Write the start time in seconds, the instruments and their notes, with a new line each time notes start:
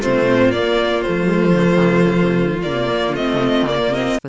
0.00 cello A3, viola C4, violin F4 C5
0.48 cello A#3, viola A#3, violin D5
1.01 viola A3, violin C5
1.08 cello F3
2.62 cello A#3, viola A#3, violin D5
3.13 cello A3, viola C4, violin D#5
3.66 cello A#3, viola A#3, violin D5
3.92 viola C4, violin D#5